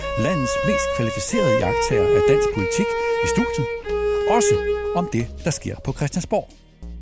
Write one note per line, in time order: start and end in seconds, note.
0.00 1.28 C#5
1.31 1.61 C5
1.61 1.90 A#4
1.90 2.54 G#4
2.54 3.81 A#4
3.84 5.12 G#4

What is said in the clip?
landets mest kvalificerede jagttager af dansk politik i studiet, også om det, der sker på Christiansborg.